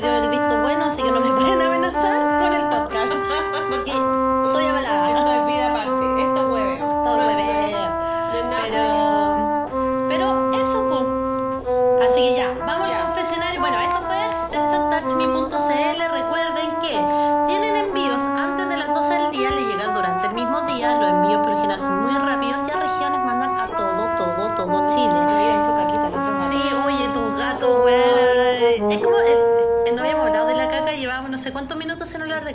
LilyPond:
\new Staff \with { instrumentName = "trombone" } { \time 4/4 \tempo 4 = 62 d'4 c'4 d'4 g'4 | c'4 d'4 c'4 d'4 | e'4 d'4 c'2 | b4 e'4 f'8 e'8 d'8 c'8 |
d'8 e'4 d'4 cis'4 d'8 | g'8 fis'8 e'8 d'4 cis'4 fis'8~ | fis'8 e'4 d'4. cis'4~ | cis'8 b4 ais16 gis16 ais4 dis'4 | }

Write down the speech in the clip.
dio el visto bueno, así que no me pueden amenazar con el podcast, porque estoy avalada. Esto es vida aparte. Esto es hueveo. Todo No es- hueveo. No es nada serio. pero, pero eso, pues. Así que ya, vamos Ya. al confesionario. Bueno, esto fue sexotouchme.cl. Recuerden que tienen envíos antes de las 12 del día, le llegan durante el mismo día. Los envíos por lo general son muy rápidos. Ya regiones mandan a todo, todo, todo Chile. Amiga, hizo caquita el otro gato. Sí, oye, tus gatos, buena. Es como, eh, eh, no habíamos hablado de la caca, llevábamos no sé cuántos minutos sin hablar de